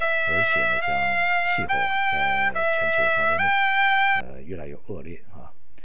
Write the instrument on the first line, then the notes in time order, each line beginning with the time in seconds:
trumpet
0.00 E5
0.81 F5
1.68 G5
2.54 E5
3.38 G5